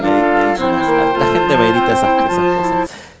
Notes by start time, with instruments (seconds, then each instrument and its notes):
0.00 bassoon D4, clarinet F4, oboe A4, flute F5
0.56 bassoon C4, clarinet E4, oboe C5, flute G5
0.85 bassoon A#3
1.12 bassoon A3, clarinet F4
1.18 flute A5
1.45 bassoon F3
1.74 bassoon C4, flute G5
2.03 clarinet E4
2.26 bassoon F3, clarinet F4, flute A5
2.60 clarinet E4